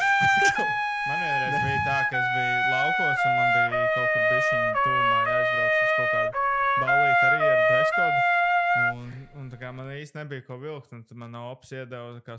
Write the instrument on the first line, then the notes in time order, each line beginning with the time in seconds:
trumpet
0.00 G5
0.54 G#5
2.12 F#5
3.17 F5
3.71 D#5
4.74 C#5
5.25 D#5
6.33 C#5
6.86 F5
7.39 D#5
7.91 F5